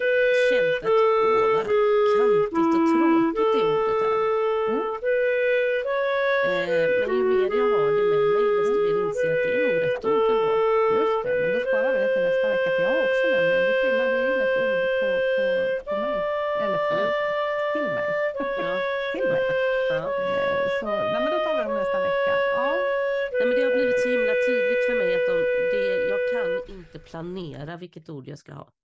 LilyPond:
\new Staff \with { instrumentName = "clarinet" } { \time 4/4 \tempo 4 = 72 b'4 a'4 gis'4 e'4 | a'2 b'4 cis''4 | b'8 fis'8 gis'2 b'4 | a'4. b'8 c''2~ |
c''2. d''4~ | d''2 cis''4 c''4 | cis''4 dis''4 cis''2 | b'1 | }